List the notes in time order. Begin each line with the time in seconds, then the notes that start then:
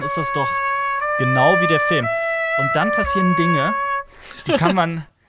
0.00 C#5
1.00 D5
2.02 E5
2.79 D5
3.05 C#5